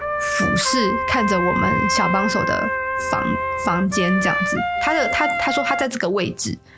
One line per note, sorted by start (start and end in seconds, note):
0.00 0.65 D5
0.65 3.91 C5
3.91 4.56 D5
4.56 5.86 F5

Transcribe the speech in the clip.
俯视看着我们小帮手的。房房间这样子，他的他他说他在这个位置